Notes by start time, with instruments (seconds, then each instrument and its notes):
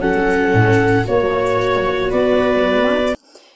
0.00 tuba F#3, viola C#4 A4, clarinet F#5
0.53 tuba A2
1.04 tuba A#3, viola F#4 C#5, clarinet C#5
2.09 tuba B3, viola B4, clarinet D5